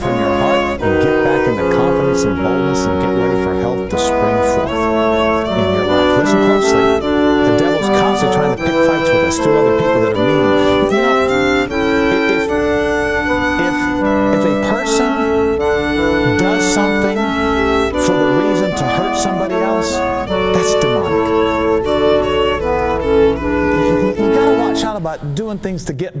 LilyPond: <<
  \new Staff \with { instrumentName = "violin" } { \time 4/4 \tempo 4 = 77 cis''4 b'2 ais'4~ | ais'4 b'4 cis''4 d''4 | e''4 d''2 g''4 | c''4 d''4 e''8 f''8 g''4 |
fis''2 e''2 | fis''2 e''4 d''4~ | d''4 cis''4 d''4 cis''4 | d''8 cis''8 b'8 a'8 b'4 a'4 | }
  \new Staff \with { instrumentName = "horn" } { \time 4/4 f'4 fis'4 gis'4 fis'4~ | fis'4 e'2 fis'4 | g'4 fis'4 g'8 a'8 b'4 | a'4 g'2 a'4~ |
a'4 b'2 a'4~ | a'2~ a'8 g'8 fis'4 | e'2 a'2~ | a'2 gis'4 e'4 | }
  \new Staff \with { instrumentName = "clarinet" } { \time 4/4 gis4 dis'4 cis'2~ | cis'4 b4 a4. d'8~ | d'8 cis'8 d'4 b4 e'4~ | e'4 d'4 c'8 d'8 e'4 |
d'2. cis'4 | d'2 cis'4 d'4 | b4 a8 b8 fis'4 e'4 | fis'4 b8 cis'8 d'4 cis'4 | }
  \new Staff \with { instrumentName = "bassoon" } { \time 4/4 cis4 dis4 f4 fis4~ | fis4 gis4 a4 fis8 b8 | g8 a8 d4 g8 fis8 e4 | a4 b4 c'4 cis'4 |
d'4 b4 g4 a4 | d8 e8 fis8 g8 a4 b4 | gis4 a8 gis8 fis8 gis8 a4 | d4 e2 a,4 | }
>>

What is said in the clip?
from your heart, and get back into confidence and boldness and get ready for health to spring forth Amen. in your life. Listen closely. The devil's constantly trying to pick fights with us through other people that are mean. You know, if if if a person does something for the reason to hurt somebody else, that's demonic. You, you got to watch out about doing things to get